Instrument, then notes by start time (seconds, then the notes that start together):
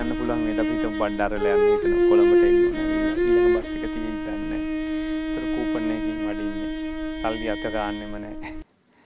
viola
0.00 D#4
1.36 G#4
1.82 F4
2.73 D#4
3.16 F4
3.63 D#4